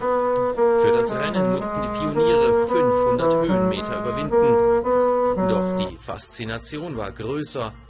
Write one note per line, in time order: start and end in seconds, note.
0.00 0.53 B3
0.56 1.07 A#3
1.07 1.33 G#3
1.33 1.59 F#3
1.59 2.12 G#3
2.14 2.67 A#3
2.67 3.18 B3
3.18 3.45 E3
3.48 3.75 F#3
3.75 4.29 G#3
4.30 4.82 A#3
4.82 5.35 B3
5.35 5.89 F#3